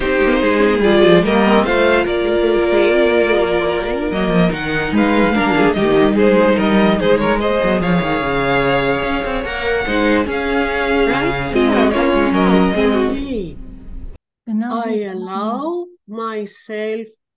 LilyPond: <<
  \new Staff \with { instrumentName = "violin" } { \time 4/4 \tempo 4 = 146 c''2 d''4 dis''4 | f''4 d''2.~ | d''2 dis''4 fis''4 | f''2 dis''4 c''4 |
dis''4 c''8 cis''8 dis''4 f''4~ | f''2. fis''4~ | fis''4 f''2. | dis''4 cis''4 dis''2 | }
  \new Staff \with { instrumentName = "violin" } { \time 4/4 g'4 gis'2 ais'4 | c''4 ais'2.~ | ais'1 | b'4 ais'8 gis'8 g'4 gis'4 |
ais'4 gis'8 ais'8 c''4 cis''4~ | cis''1 | c''4 gis'2.~ | gis'8 fis'8 f'4 ais'4 gis'8 fis'8 | }
  \new Staff \with { instrumentName = "viola" } { \time 4/4 dis'2 f'4 ais4 | f'1~ | f'2 ais4 dis'4~ | dis'4 d'4 dis'2~ |
dis'2 gis'2~ | gis'2. ais'4 | dis'4 cis'2. | c'4 cis'2 c'4 | }
  \new Staff \with { instrumentName = "cello" } { \time 4/4 c'8 ais8 gis4 g8 f8 g4 | a4 ais2.~ | ais2 fis8 f8 dis4 | gis4 ais4 dis4 gis4 |
g4 gis4. fis8 f8 dis8 | cis2 cis'8 c'8 ais4 | gis4 cis'2 cis4 | gis4 ais8 gis8 fis4 gis4 | }
>>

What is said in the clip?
this idea entertain in your mind? kannst du diese Idee einen Moment in deinem Geist bewegen? Right here, right now. Okay. Genau I genau allow myself